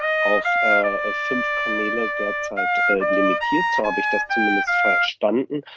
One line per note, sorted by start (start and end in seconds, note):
0.00 0.43 D#5
0.44 0.83 F5
0.83 2.53 D5
2.56 2.98 F5
3.00 3.40 D5
3.40 3.83 A#5
3.83 4.26 G#5
4.28 4.66 G5
4.66 5.09 F5